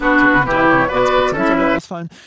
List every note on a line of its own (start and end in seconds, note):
0.00 0.44 B3
0.00 0.42 D4
0.00 0.45 F#4
0.00 0.68 B4
0.45 0.90 E3
0.45 0.89 E4
0.45 0.88 G4
0.68 0.90 C#5
0.88 1.32 B3
0.88 1.34 F#4
0.88 1.32 B4
0.88 1.34 D5
1.32 1.77 C#4
1.32 1.79 E4
1.32 1.55 A4
1.32 1.79 E5
1.57 1.79 B4